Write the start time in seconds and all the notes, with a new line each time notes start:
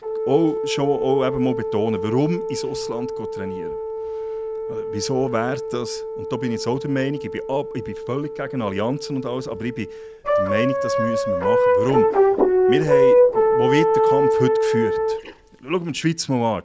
0.02 A4
10.24 D5
10.47 C#5
11.42 B4
11.92 A4
12.14 G4
12.39 F#4
12.87 B4
13.33 A4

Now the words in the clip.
auch, schon auch eben mal betonen. Warum ins Ausland trainieren? Also, wieso wäre das, und da bin ich jetzt auch der Meinung, ich bin, ich bin völlig gegen Allianzen und alles, aber ich bin der Meinung, das müssen wir machen. Warum? Wir haben, wo wird der Kampf heute geführt? Schauen wir die Schweiz mal an.